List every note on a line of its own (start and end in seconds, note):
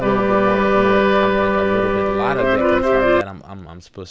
0.00 2.39 G3
0.00 2.60 G4
0.00 2.36 B4
0.00 2.37 D5
2.36 3.21 C4
2.36 2.58 C5
2.36 2.56 E5
2.56 2.81 F4
2.56 2.81 B4
2.56 2.77 D5
2.81 3.03 G4
2.81 3.21 C5
2.81 2.99 E5
2.99 3.21 F4
2.99 3.21 D5